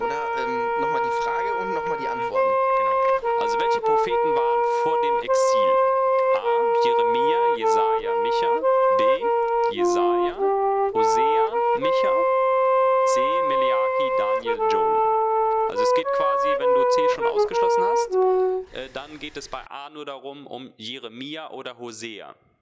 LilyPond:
\new Staff \with { instrumentName = "saxophone" } { \time 4/4 \tempo 4 = 103 ais'1 | c''4. ais'4 a'8 ais'4~ | ais'4 c''2 ais'4~ | ais'4 a'8. ais'4 c''4 ais'16~ |
ais'8. f'4 g'4 a'4 ais'16~ | ais'16 c''2.~ c''8.~ | c''8. ais'16 a'2 b'8 cis''8~ | cis''8 b'4 ais'16 gis'16 ais'4 fis'4 | }